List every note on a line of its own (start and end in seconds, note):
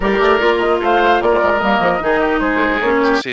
0.00 0.19 G3
0.00 0.39 G4
0.00 0.80 A#4
0.00 0.59 D5
0.19 0.39 A3
0.39 0.81 A#3
0.39 1.60 F4
0.59 0.79 D#5
0.81 1.21 A3
0.81 1.23 C5
0.81 1.22 F5
1.21 1.42 A#3
1.21 2.03 A#4
1.21 1.59 D5
1.42 1.61 G#3
1.59 1.79 G3
1.59 1.99 A#3
1.59 2.39 D#5
1.79 1.99 F3
1.99 2.40 D#3
1.99 2.80 D#4
1.99 2.19 G#4
2.19 2.40 G4
2.39 2.80 G#3
2.39 3.00 G#4
2.39 2.79 C5
2.80 3.20 A#3
2.80 3.21 C#4
2.80 3.21 C#5
3.02 3.21 G4